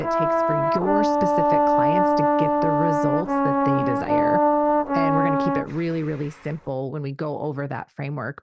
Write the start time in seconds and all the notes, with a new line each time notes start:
0.00 E4
0.84 D4
3.25 C#4
4.05 D4
4.85 C#4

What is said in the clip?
it takes for your specific clients to get the results that they desire. And we're going to keep it really, really simple when we go over that framework